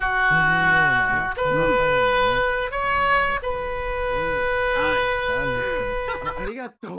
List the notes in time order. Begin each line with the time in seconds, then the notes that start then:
0.00 F#4
1.36 B4
2.71 C#5
3.42 B4